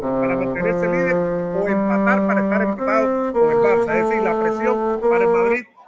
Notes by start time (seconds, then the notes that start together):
0.00 C3
0.58 F3
1.65 G3
2.77 C4
3.33 A#3
3.87 A3
5.01 A#3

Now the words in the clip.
para mantenerse líder o empatar para estar empatado con el Barça. Es decir, la presión para el Madrid